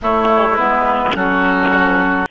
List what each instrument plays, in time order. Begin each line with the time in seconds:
0.01 clarinet A3, bassoon A3, oboe E4, flute C#5
0.55 bassoon G#3, clarinet B3, flute B4
1.13 bassoon F#3, clarinet C#4, oboe F#4, flute A4